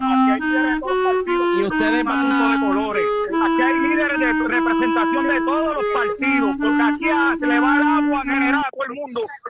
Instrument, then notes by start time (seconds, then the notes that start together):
clarinet
0.00 C4
0.38 D#4
0.84 F#4
1.24 F4
1.67 D#4
2.05 C#4
2.90 G#4
3.28 E4
4.09 D#4
4.49 E4
5.75 G#4
6.18 C#4
6.56 D4
6.98 E4
7.38 D4
8.22 C#4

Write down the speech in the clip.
Aquí hay líderes de todos los partidos. Y ustedes van a... de colores. Aquí hay líderes de representación de todos los partidos porque aquí se le va el agua en general a todo el mundo.